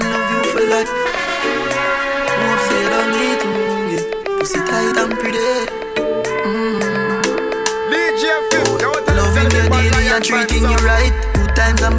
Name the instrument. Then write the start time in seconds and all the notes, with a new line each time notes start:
violin
0.01 C#5
0.56 A4
0.84 B4
1.13 C#5
2.23 B4
2.84 A4
4.24 G4
4.49 F#4
5.11 B4
5.68 A4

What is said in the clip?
love you for life. Move say love me too, yeah. Pussy tight and pretty. DJ Fif, you want tell Loving the you daily lion and treating you right. Good times and